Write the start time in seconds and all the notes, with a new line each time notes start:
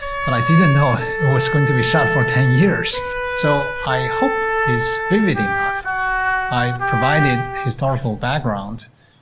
0.00 C#5
0.98 A4
2.93 B4
3.88 A4
5.34 G4
5.84 F#4
6.79 G4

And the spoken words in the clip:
but I didn't know it was going to be shut for 10 years. So I hope it's vivid enough. I provided historical background,